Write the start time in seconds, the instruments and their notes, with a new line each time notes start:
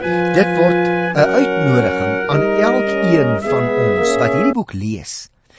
0.00 tuba F3, horn F4, clarinet B4, trumpet G#5
1.12 tuba F#3, horn C#4, clarinet A#4, trumpet F#5
2.26 tuba G3, horn D#4, trumpet D#5
2.84 horn C#4
3.41 tuba G#3, horn B3, clarinet G#4, trumpet E5
3.96 tuba A#3, horn C#4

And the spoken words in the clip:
Dit word 'n uitnodiging aan elkeen van ons wat hierdie boek lees